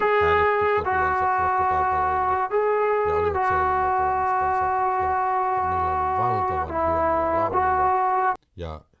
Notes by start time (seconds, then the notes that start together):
0.00 G#4
0.84 F#4
2.50 G#4
3.34 F#4
6.68 E4
7.53 F#4